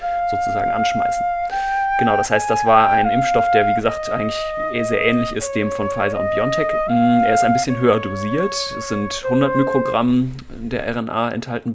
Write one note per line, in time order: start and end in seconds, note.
0.00 1.49 F5
1.49 2.26 G5
2.29 2.65 G#5
2.65 3.03 G5
3.03 3.80 F5
3.82 5.36 D#5
5.39 6.13 C#5
6.13 6.88 D#5
6.88 7.65 F5
7.68 9.22 C#5
9.22 9.99 C5